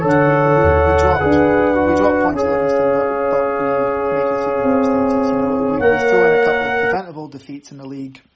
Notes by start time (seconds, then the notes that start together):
0.00 D3 A4 C#5
0.07 F#5
0.62 D#2
1.18 D4 G#4 B4
1.75 F#4
2.32 C#4 G#4 C#5 F5
4.63 C4
5.79 A#3 A#4 F#5